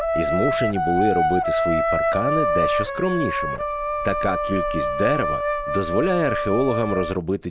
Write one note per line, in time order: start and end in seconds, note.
0.00 0.71 E5
0.73 1.43 F#5
1.43 2.13 E5
2.13 2.84 D5
2.85 3.57 C#5
3.57 7.14 D5